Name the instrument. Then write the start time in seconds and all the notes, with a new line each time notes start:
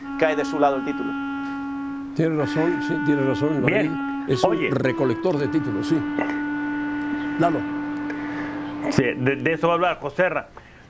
clarinet
0.00 C#4
2.35 D4
3.81 C#4
4.27 F#4
4.78 E4
5.30 D4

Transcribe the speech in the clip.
cae de su lado el título. Tiene razón, sí, tiene razón. El Madrid es un recolector de títulos, sí. Lalo. Sí, de, eso va a hablar Joserra.